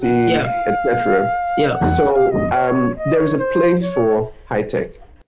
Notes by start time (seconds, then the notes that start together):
0.00 F#5
0.44 F5
1.70 F#5
2.13 F5
2.31 D#5
2.53 C#5
2.96 D#5
3.17 C#5
3.38 C5
3.80 C#5